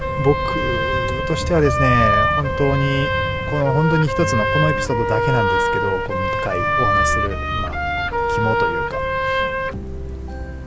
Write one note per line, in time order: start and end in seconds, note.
0.00 1.62 C5
1.64 2.43 D5
2.43 3.64 C5
3.64 4.04 A#4
4.06 4.87 C5
4.88 6.08 A#4
6.08 6.49 C5
6.49 7.29 D5
7.29 7.70 D#5
7.72 8.11 F5
8.11 8.90 A#4
8.90 9.71 C5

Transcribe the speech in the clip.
僕としてはですね本当にこの本当に一つのこのエピソードだけなんですけどこの回お話しする、まあ、肝というか、